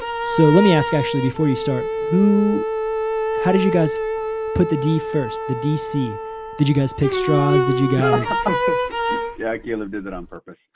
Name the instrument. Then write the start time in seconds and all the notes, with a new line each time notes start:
violin
0.00 A#4
1.32 A4
7.01 G4
7.11 F#4
8.00 G#4
8.24 A#4
8.45 B4
8.90 A#4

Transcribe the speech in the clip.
So let me ask actually before you start, who, how did you guys put the D first, the DC? Did you guys pick straws? Did you guys? yeah, Caleb did that on purpose.